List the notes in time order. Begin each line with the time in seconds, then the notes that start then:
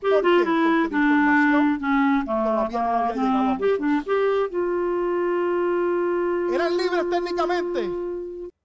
0.02 G4
0.22 F4
0.44 E4
0.90 D4
1.79 C#4
2.25 A3
2.71 A#3
3.14 C4
3.59 G4
3.78 D4
4.06 G4
4.49 F4